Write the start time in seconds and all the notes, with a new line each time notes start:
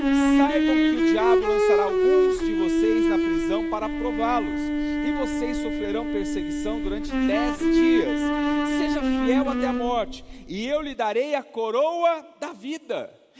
0.00 C#4
0.48 D#4
0.97 E4
1.17 F#4
1.43 G#4
1.88 F#4
2.40 E4
3.80 D4
7.09 C4
7.32 D4
7.60 E4
8.05 D4
8.98 C4
9.44 B3